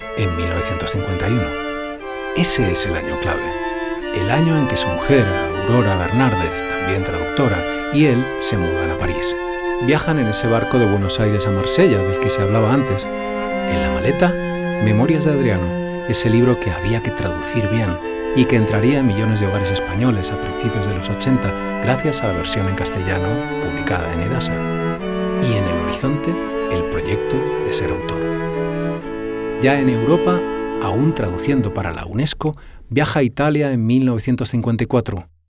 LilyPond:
<<
  \new Staff \with { instrumentName = "violin" } { \time 4/4 \tempo 4 = 60 e''4 f''4 g''4 a''4 | ais''8 a''8 g''8 ais''8 a''8 g''8 f''4 | g''4 a''4 g''4 e''4~ | e''4 f''4 gis''4 a''4~ |
a''2. g''4 | fis''4 e''2 fis''4 | e''4 d''4 cis''4 b'4~ | b'4 a'2. | }
  \new Staff \with { instrumentName = "violin" } { \time 4/4 cis''4 d''4 c''2 | d''2 e''4 d''4 | c''2 d''4 c''4~ | c''1~ |
c''4 d''4 a'4 b'4 | fis'4 b'4 a'2~ | a'8 gis'8 fis'4 e'8 a'4. | gis'4 e'2. | }
  \new Staff \with { instrumentName = "viola" } { \time 4/4 a'2 g'4 f'4~ | f'4 g'4 a'2 | g'4 f'4 d'4 g'4~ | g'4 c'4 f'2~ |
f'2 e'4 d'4~ | d'2 cis'4 d'8 cis'8 | b4 a8 b8 cis'4 fis'4 | e'8 d'8 cis'2. | }
  \new Staff \with { instrumentName = "cello" } { \time 4/4 a4 d'4 e'4 f'8 e'8 | d'8 c'8 e'8 d'8 cis'4 d'4 | e'4 f'4 b4 c'4~ | c'8 ais16 c'16 gis8 g8 f2 |
f'4 d'4 c'4 b4 | a4 g4 a4 d4 | e4 fis8 gis8 a4 dis4 | e4 a,2. | }
>>